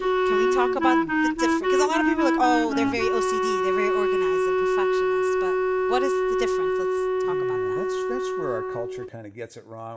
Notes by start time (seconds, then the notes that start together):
0.00 F#4
0.78 E4
1.06 D#4
1.36 E4
1.60 F#4
1.89 D#4
2.15 E4
2.39 D#4
2.67 C#4
2.96 F#4